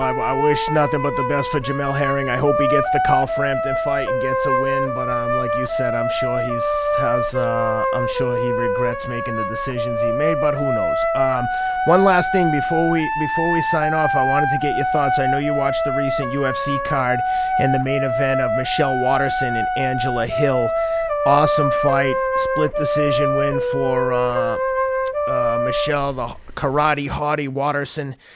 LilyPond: \new Staff \with { instrumentName = "flute" } { \time 4/4 \tempo 4 = 74 a'4 b'4 cis''4 d''8 fis''8 | e''4 c''4 d''4 e''4 | d''4 c''4 b'4 cis''4 | d''4 e''4 fis''2 |
a''4 g''4 fis''4 e''4 | cis''4 fis''4 e''4 fis''4~ | fis''4 e''4 d''4 c''4 | d''4 b'4 c''4 d''4 | }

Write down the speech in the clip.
I, I, wish nothing but the best for Jamel Herring. I hope he gets the Carl Frampton fight and gets a win. But um, like you said, I'm sure he's has. Uh, I'm sure he regrets making the decisions he made. But who knows? Um, one last thing before we before we sign off, I wanted to get your thoughts. I know you watched the recent UFC card and the main event of Michelle Waterson and Angela Hill. Awesome fight, split decision win for. Uh, uh, Michelle, the karate hottie Waterson.